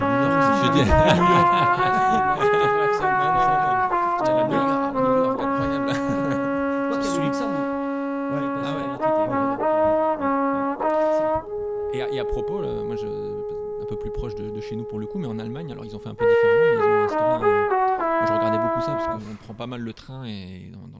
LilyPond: \new Staff \with { instrumentName = "trombone" } { \time 4/4 \tempo 4 = 100 cis'4. dis'8 f'4 fis'4 | gis'4 fis'4. f'8 dis'8 cis'8~ | cis'16 c'8. cis'2.~ | cis'2. dis'8 cis'8 |
dis'4 cis'4 dis'4 gis'4~ | gis'1~ | gis'2. ais'4 | gis'8 dis'8 gis'8 fis'8 e'2 | }